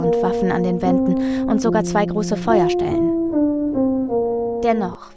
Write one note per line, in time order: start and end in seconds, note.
0.00 0.82 A#3
0.84 1.63 C4
1.63 2.45 F3
2.48 2.89 F4
2.90 3.31 E4
3.31 3.72 D4
3.74 4.08 C4
4.08 4.91 A#3